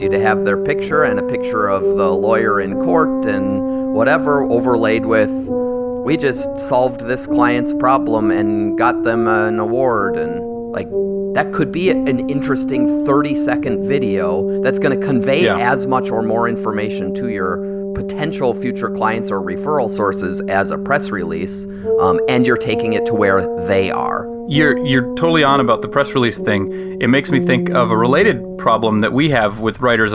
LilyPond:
\new Staff \with { instrumentName = "tuba" } { \time 4/4 \tempo 4 = 66 g4 b4 g4 c'4~ | c'2 b4 cis'4 | d'4 e'4 f'4 ais4 | g4 c'4 d'4 g4~ |
g1~ | g1 | a4 ais2 b4 | gis4 fis4 f4 fis4 | }